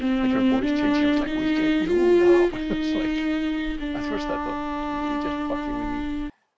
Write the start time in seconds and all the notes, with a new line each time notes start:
0.00 C4
0.62 D4
1.26 D#4
1.87 F4
2.51 D#4
3.79 D4